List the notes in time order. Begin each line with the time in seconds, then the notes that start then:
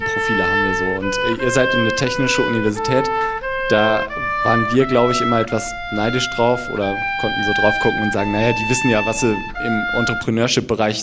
0.00 A4
1.01 B4
1.38 C5
2.03 B4
2.75 A4
3.41 C5
4.08 D5
4.78 E5
5.48 F5
6.81 G5
8.17 A5
9.54 F5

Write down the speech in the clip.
Profile haben wir so. Und äh, ihr seid eine technische Universität da waren wir, glaube ich, immer etwas neidisch drauf oder konnten so drauf gucken und sagen, naja, die wissen ja, was sie im Entrepreneurship-Bereich